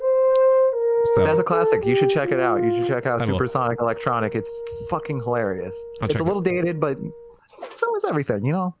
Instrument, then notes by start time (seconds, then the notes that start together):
horn
0.00 C5
0.72 A#4
1.48 A4
1.81 G4
2.23 F4
2.96 A#4